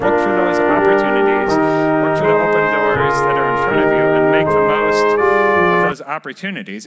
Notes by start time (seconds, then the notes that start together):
0.00 A#3 D4 F4 A#4
0.74 G3 G4
1.47 D#3 D#4
2.19 G#3 G#4 C5
2.94 C#3 F4 A#4
3.70 D#3 D#4 G4
4.43 G#3 G#4 C5
5.17 G3 F4 D5
5.55 F3